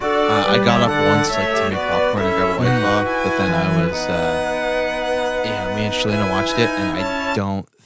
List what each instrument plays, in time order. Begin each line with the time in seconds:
0.00 cello D4, trombone F#4, clarinet A4, violin D5
0.43 cello G3, trombone G4, clarinet B4
0.66 clarinet C#5, violin E5
0.84 cello D3, trombone A4, clarinet D5, violin F#5
1.28 cello A3, clarinet C#5, violin E5
1.52 trombone G4
1.72 cello B3, trombone F#4, clarinet B4, violin D5
2.16 cello C#4, trombone E4, clarinet A4, violin E5
2.58 cello D#4, trombone F#4, clarinet B4, violin F#5
3.05 cello E4, violin G#5
3.47 cello E3, trombone E4
3.90 cello B3, trombone D#4, violin F#5
6.07 trombone E4, cello E4, violin G#5
6.52 cello D#4
6.96 cello C#4, clarinet C#5, violin A5